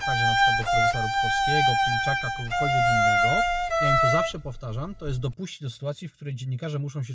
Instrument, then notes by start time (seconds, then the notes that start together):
violin
0.00 G5
0.66 F5
0.93 G5
2.51 F5
3.69 E5